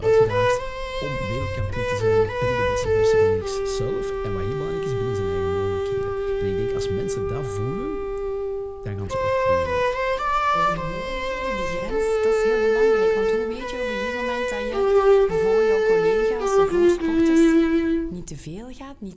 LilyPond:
\new Staff \with { instrumentName = "viola" } { \time 4/4 \tempo 4 = 106 a'8 b'8 c''2 b'8 a'8 | b'4 a'4 g'2~ | g'1~ | g'1 |
c''4 b'8 c''8 d''4 c''4~ | c''4 a'2. | b'2 g'4 a'4~ | a'4 g'8 f'8 e'2 | }